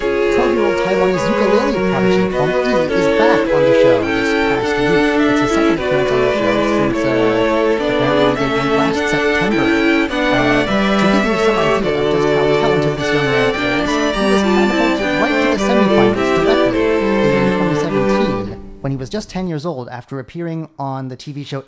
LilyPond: <<
  \new Staff \with { instrumentName = "violin" } { \time 4/4 \tempo 4 = 104 cis''1 | dis''4 cis''4 b'4 g''4 | fis''4 e''4 d''2 | cis''4. d''4 e''4 fis''8~ |
fis''8 g''4 fis''4 e''4.~ | e''8 d''2 fis''4 g''8 | b''8 ais''8 a''4 g''4 d''4 | e''8 d''8 c''2 b'4 | }
  \new Staff \with { instrumentName = "violin" } { \time 4/4 gis'4 ais'4 b'4 ais'4 | b'4 a'4 gis'4 a'4~ | a'2 b'2 | a'2 gis'8 a'4.~ |
a'4. d''2 cis''8~ | cis''8 a'2 d''4.~ | d''2~ d''8 c''8 b'8 a'8 | g'4 a'2 g'4 | }
  \new Staff \with { instrumentName = "viola" } { \time 4/4 f'4. fis'8 gis'4 fis'4~ | fis'4 e'2. | d'4. e'8 fis'4 e'4~ | e'4. d'4 cis'4 d'8~ |
d'8 e'4 d'4 b'4 a'8 | g'8 fis'2 a'4 d'8~ | d'8 g'8 f'8 e'8 d'4 g'8 f'8 | e'2 d'2 | }
  \new Staff \with { instrumentName = "cello" } { \time 4/4 cis'8 c'8 ais4 gis4 fis4 | b4 cis'8 d'8 e'4 cis'4 | d'4. cis'8 b8 a8 gis4 | a4. b4 a4 d'8~ |
d'8 cis'4 b8 a8 g4 a8~ | a8 d2 d'8 c'8 ais8 | a8 g4 c'8 b8 a8 g4 | c'8 b8 a8 g8 fis8 d8 g4 | }
>>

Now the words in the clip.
12 year old Taiwanese ukulele prodigy Feng Yi is back on the show this past week. It's his second appearance on the show since uh, apparently he debuted last September. Uh, to give you some idea of just how talented this young man is, he was catapulted right to the semifinals directly in 2017 when he was just 10 years old after appearing on the TV show